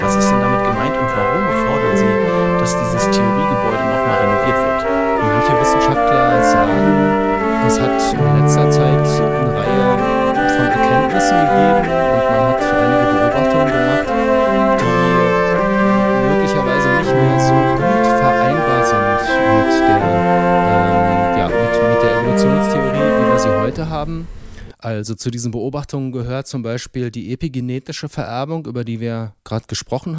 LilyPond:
<<
  \new Staff \with { instrumentName = "flute" } { \time 4/4 \tempo 4 = 81 d''4 e''2 d''4~ | d''4 e''2 d''4 | f''4 e''2 d''4~ | d''2 g''4 f''4 |
e''4 d''4 e''4 f''16 e''8. | d''2. c''4 | f''4 g''2 f''4~ | f''4 d''4 dis''2 | }
  \new Staff \with { instrumentName = "flute" } { \time 4/4 b'4 c''2. | b'4 c''4. ais'8 a'4 | d''8 c''8 ais'4 a'8 g'8 fis'4~ | fis'4 g'2.~ |
g'2. c''4~ | c''2 b'4 g'4 | c''4 d''4 c''8 g'8 a'4~ | a'4 ais'2 c''4 | }
  \new Staff \with { instrumentName = "cello" } { \time 4/4 g'2 a'2 | g'2. f'8 e'8 | d'2 cis'4 a4~ | a4 b8 c'8 d'8 c'8 d'8 b8 |
c'4 d'4 c'8 d'8 c'4 | a'4 g'4. f'8 e'4 | f'2 e'4 c'4~ | c'4 f'4 ais4 c'4 | }
  \new Staff \with { instrumentName = "double bass" } { \time 4/4 g4 c'8 b8 a8 g8 f4 | g4 c'8 b8 c'8 cis'8 d'8 c'8 | ais8 a8 g4 a4 d4~ | d4 g8 a8 b8 a8 b8 g8 |
c'4 b4 c'8 b8 a8 g8 | f4 g2 c4 | a4 ais4 c'4 f4~ | f4 ais4 g4 a4 | }
>>